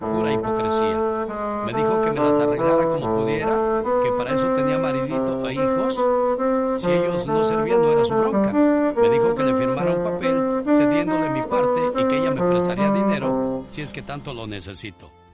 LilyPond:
\new Staff \with { instrumentName = "bassoon" } { \time 4/4 \tempo 4 = 141 a,4 a2 gis4 | a4 d4 e4 a,4 | a4 b4 c'2 | c4 c'4 b4 c'4 |
f4 a4 ais4 a8 g8 | d'4 ais4 c'4 f4 | c'4 d'4 dis'4 b4 | c'4 f4 g4 c4 | }